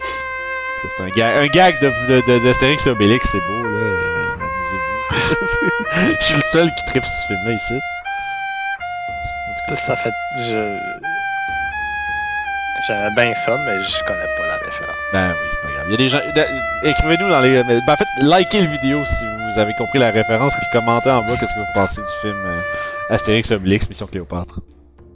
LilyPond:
\new Staff \with { instrumentName = "trumpet" } { \time 4/4 \tempo 4 = 82 c''4. cis''8 dis''4 c''4 | cis''4 ais'4 c''4 ais'4 | dis''4 f''2 g''4 | f''2. g''4 |
gis''4 g''4 f''4 dis''4 | d''2 e''4 f''4 | g''4 e''4. f''4.~ | f''2 d''2 | }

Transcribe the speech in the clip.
tout cas, C'est un, ga- un gag de, d'Astérix et Obélix, c'est beau, là. Euh, amusez-vous. Je suis le seul qui tripe ce film-là ici. En tout cas, Ça fait. Je. J'aimais bien ça, mais je connais pas la référence. Ben oui, c'est pas grave. Il y a des gens. Écrivez-nous dans les. mais- Ben en fait, likez le vidéo si vous avez compris la référence, puis commentez en bas qu'est-ce que vous pensez du film euh, Astérix Obélix Mission Cléopâtre.